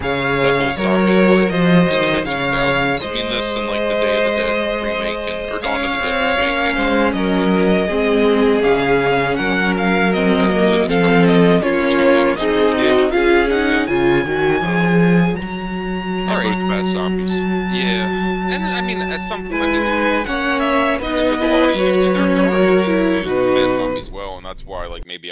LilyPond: <<
  \new Staff \with { instrumentName = "violin" } { \time 4/4 \tempo 4 = 80 f''4 cis''4 dis''4 f''4 | dis''2.~ dis''8 f''8~ | f''4. dis''2 f''8~ | f''8 fis''8 f''8 dis''4 f''8 dis''8 cis''8~ |
cis''8 dis''4 f''8 fis''8 gis''4.~ | gis''8 ais''2~ ais''8 a''4~ | a''2 gis''4 fis''8 e''8 | dis''4 cis''2 b'4 | }
  \new Staff \with { instrumentName = "violin" } { \time 4/4 cis''4 ais'4 c''4 cis''4 | c''2.~ c''8 cis''8~ | cis''4 c''8 ais'4 gis'4.~ | gis'8 ais'2 a'4 f'8~ |
f'8 dis'4 gis'4 cis''4.~ | cis''1~ | cis''2 b'4 cis''4 | b'2 ais'4 fis'4 | }
  \new Staff \with { instrumentName = "viola" } { \time 4/4 gis'4 fis'2 gis'4~ | gis'1~ | gis'8 cis'2 c'4 cis'8~ | cis'4. c'8 ais8 c'4 cis'8~ |
cis'8 gis'8 fis'8 f'8 dis'8 f'8 fis'8 gis'8~ | gis'8 fis'2.~ fis'8~ | fis'2 e'8 dis'8 cis'4 | dis'8 e'8 fis'8 cis'8 fis'8 e'8 dis'4 | }
  \new Staff \with { instrumentName = "cello" } { \time 4/4 cis4 fis4 f8 dis8 cis4 | gis2.~ gis8 cis'8 | c'8 ais8 gis8 fis4 gis4 cis8~ | cis8 fis2 f4 ais8~ |
ais8 c'4 cis'4 cis8 dis8 f8~ | f8 fis2.~ fis8~ | fis2 gis4 ais4 | b4 fis2 b,4 | }
>>